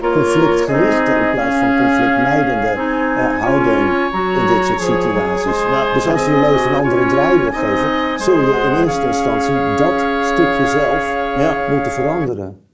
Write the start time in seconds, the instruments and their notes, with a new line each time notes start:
0.00 bassoon A#3, clarinet F4, oboe A#4, flute C#5
0.66 bassoon C4, clarinet D#4, oboe G#4, flute D#5
1.35 clarinet C#4, bassoon C#4, flute F5
2.74 bassoon C4, clarinet D#4, flute G#5
3.41 bassoon C#4, clarinet F4, oboe C#5
4.11 bassoon F#3, clarinet F#4, flute A#5
4.77 bassoon F3, clarinet G#4, flute G#5
5.13 bassoon F#3
5.44 bassoon G#3, oboe C5
6.14 bassoon C4, oboe D#5
6.49 clarinet F#4
6.82 bassoon C#4, clarinet F4, oboe C#5
7.50 bassoon C4, clarinet D#4, oboe D#5
8.18 bassoon G#3, clarinet G#4, oboe C5
8.50 flute F#5
8.86 bassoon C#4, oboe C#5, flute F5